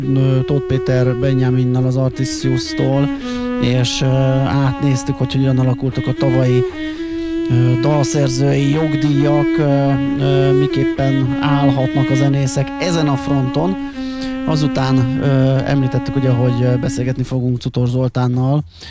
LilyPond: \new Staff \with { instrumentName = "viola" } { \time 4/4 \tempo 4 = 112 fis'1 | dis'8 e'8 dis'8 cis'8 b4 cis'4~ | cis'2. dis'8 e'8 | fis'8 dis'8 e'2. |
dis'4 e'4 cis'4 fis'4 | e'8 dis'8 cis'4 dis'4 cis'4~ | cis'2 c'2~ | c'4 cis'2. | }